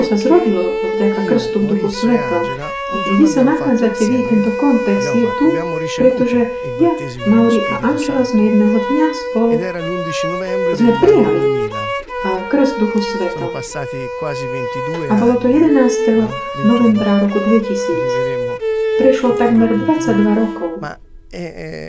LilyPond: \new Staff \with { instrumentName = "violin" } { \time 4/4 \tempo 4 = 92 a'2. b'4 | cis''4 b'2.~ | b'2. cis''4 | b'2. cis''4 |
b'8 ais'8 gis'4 cis''8 b'8 ais'4~ | ais'4 b'2. | a'4 cis''4 d''8 cis''8 b'4~ | b'8 a'4 gis'8 e'2 | }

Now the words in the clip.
sa perché zrodilo vďaka io, krstu v duchu Maurizio e sveta. Angela, un giorno Kde sa abbiamo fatto nachádzate vy, insieme, tento kontext abbiamo je fatto, tu, abbiamo ricevuto pretože il ja, battesimo dello Mauri a Spirito Angela sme Santo jedného dňa spolu ed era l'11 novembre Sme dell'anno prijali. 2000. a krst duchu Sono sveta. passati quasi 22 A bolo to anni. 11. no, 21. novembra roku 2000. Arriveremo. Prešlo takmer 22 rokov. Ma eh,